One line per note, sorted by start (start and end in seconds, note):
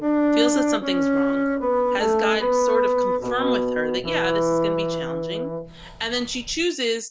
0.00 0.80 D4
0.80 1.60 C#4
1.60 1.97 B3
1.97 2.37 A3
2.39 3.19 B3
3.20 4.00 B2
4.03 5.63 E3